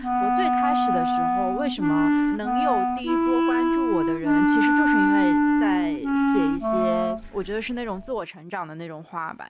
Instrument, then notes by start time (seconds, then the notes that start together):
clarinet
0.00 B3
1.77 D4
2.42 B3
3.04 E4
4.21 D4
6.00 C#4
6.59 A3